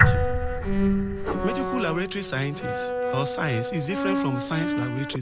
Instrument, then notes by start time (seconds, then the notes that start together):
double bass
0.00 B3
0.62 G3
1.31 F#3
2.60 B3
3.88 C#4
4.49 D4